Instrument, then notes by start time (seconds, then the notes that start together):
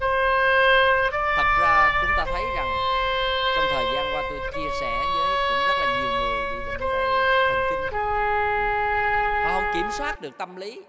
oboe
0.00 C5
1.11 D5
2.25 C5
4.52 C#5
6.79 C5
7.91 G#4